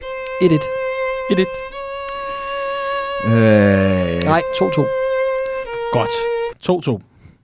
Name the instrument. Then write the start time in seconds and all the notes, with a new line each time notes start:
violin
0.01 C5
1.72 C#5
4.35 C5
5.65 A#4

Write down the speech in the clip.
1-1. 1-1. Øh, Nej, 2-2. Godt. 2-2.